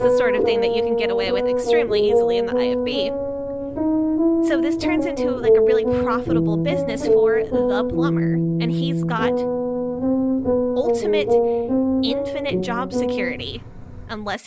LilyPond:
\new Staff \with { instrumentName = "tuba" } { \time 4/4 \tempo 4 = 144 b4 ais2 b4 | ais8 gis8 ais4 b4 cis'4~ | cis'4 dis'4 e'4. dis'8 | cis'8 b8 a4 b4 e4 |
cis'8. d'16 a4 b4 e4~ | e2 b2 | c'4 b4 ais8 gis8 ais4 | c'4 cis'4 fis4 b4 | }